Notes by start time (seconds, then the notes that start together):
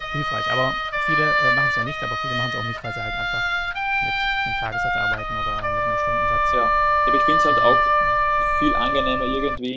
0.00 D#5
0.92 D5
1.85 D#5
2.83 F5
3.74 G5
4.71 F5
5.17 D#5
5.62 D5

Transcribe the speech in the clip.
hilfreich. Aber viele äh, machen es ja nicht, aber viele machen es auch nicht, weil sie halt einfach mit einem Tagessatz arbeiten oder mit einem Stundensatz. Ja, aber ich finde es halt und, auch ja. viel angenehmer, irgendwie